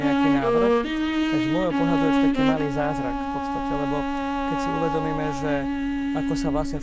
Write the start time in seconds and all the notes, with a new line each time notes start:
0.00 C#4
0.42 A#3
0.84 D#4
1.70 C#4
2.34 C4
2.56 C#4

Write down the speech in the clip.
nejaký návrh, tak z môjho pohľadu je to taký malý zázrak v podstate, lebo keď si uvedomíme, že ako sa vlastne